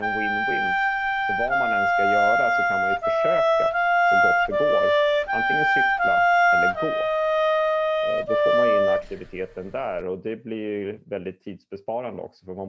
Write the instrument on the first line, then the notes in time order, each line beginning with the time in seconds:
clarinet
0.00 G5
1.49 F5
3.01 E5
3.72 F5
4.50 D5
5.26 G5
5.98 F5
6.74 D#5
8.26 D5